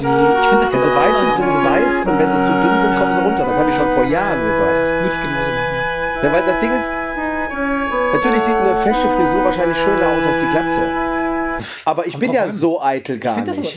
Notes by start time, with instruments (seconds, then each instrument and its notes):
0.00 bassoon A#3, clarinet C#4, oboe A#4, flute F#5
0.33 clarinet F#4
0.69 bassoon B3, oboe D#5, flute G#5
1.37 bassoon C#4, clarinet F4, oboe C#5
1.71 oboe G#4
2.03 bassoon F#3, clarinet C#4, oboe A#4, flute F#5
3.40 bassoon B3, clarinet D#4, oboe B4
4.07 bassoon E3, clarinet E4, flute G#5
6.14 bassoon E4
7.15 bassoon D#4
7.49 bassoon C#4, oboe C#5
7.89 bassoon B3
8.21 bassoon A3, flute F#5
8.88 bassoon B3, clarinet D#4, oboe B4
9.56 bassoon E3, clarinet E4, flute G#5
10.93 bassoon E4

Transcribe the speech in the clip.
Nee, ich finde das Wenn sie weiß sind, sind sie weiß und wenn sie zu dünn sind, kommen sie runter. Das habe ich schon vor Jahren gesagt. Würde ich genauso machen, ja. Na, weil das Ding ist, natürlich sieht eine feste Frisur wahrscheinlich schöner aus als die Glatze. Aber ich bin ja so eitel gar nicht.